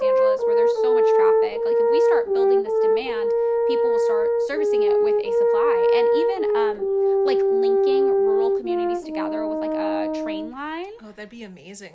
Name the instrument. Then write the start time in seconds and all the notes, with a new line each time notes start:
horn
0.00 C5
0.39 A#4
0.75 A4
1.51 A#4
2.26 G4
2.65 A4
3.05 A#4
4.52 G#4
5.23 A#4
6.36 G#4
6.77 G4
8.64 F4
9.02 D#4